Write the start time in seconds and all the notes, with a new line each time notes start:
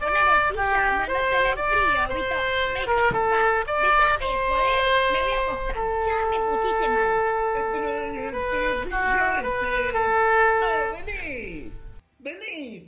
0.00 D5
0.56 G4
1.07 C5
1.56 D5
2.09 C5
2.86 A#4
3.12 A4
3.66 D5
4.20 C5
5.74 A4
8.32 B4
8.90 F#4
9.42 B4
9.93 A4